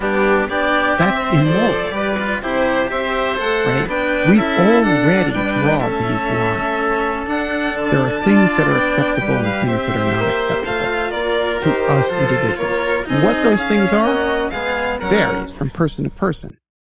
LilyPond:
<<
  \new Staff \with { instrumentName = "violin" } { \time 4/4 \tempo 4 = 124 g'4 d''4 e''4 d''4~ | d''4 c''4 e''4 fis''4 | g''4 e''4 fis''4 g''4 | e''2. fis''4 |
a''2 g''4. f''8 | e''2 f''4 d''4 | c''2 cis''4 dis''4 | f''4 dis''4 f''4 fis''4 | }
  \new Staff \with { instrumentName = "oboe" } { \time 4/4 d'4 g'4. c''4. | b'4 g'4 c''2 | b'4 a'2 b'4 | a'1~ |
a'4 d''2 b'4 | c''2. ais'4~ | ais'4 a'4 ais'4 gis'4~ | gis'4 fis'4 gis'4 ais'4 | }
  \new Staff \with { instrumentName = "cello" } { \time 4/4 b4 d'4 c'4 a'4 | g'8 f'8 e'4 g'4 a'4 | d'4 e'4 d'2 | cis'2. d'4~ |
d'4 f'4 d'4 g'4~ | g'2 f'2 | g'4 f'2 dis'4 | cis'2 b4 cis'4 | }
  \new Staff \with { instrumentName = "bassoon" } { \time 4/4 g4 b4 c'4 f4 | g4 c4 c'4 a4 | b4 cis'4 d'4 g4 | a2. d'4 |
d4 d'4 b4 g4 | c'4 ais4 a4 ais4 | dis4 f4 ais4 c'4 | cis'4 ais4 gis4 fis4 | }
>>